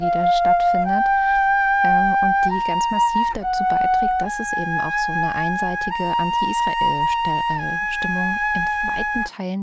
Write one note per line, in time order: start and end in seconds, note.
0.00 0.85 F5
0.85 2.49 G5
2.49 3.33 A#5
3.41 4.23 F#5
4.23 5.89 G#5
5.89 7.58 A#5
7.58 9.27 G#5